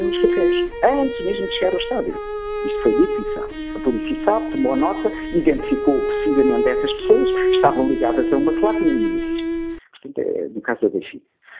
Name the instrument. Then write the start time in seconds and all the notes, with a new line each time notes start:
viola
0.00 F4
0.71 A#4
2.09 G#4
3.50 D#4
5.58 G#4
7.00 F#4
7.69 E4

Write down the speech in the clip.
nos cafés, antes mesmo de chegar ao estádio. Isto foi dito e sabe. A polícia sabe, tomou nota, identificou precisamente essas pessoas, estavam ligadas a uma claque, não existe. Portanto, é no caso da Benfica.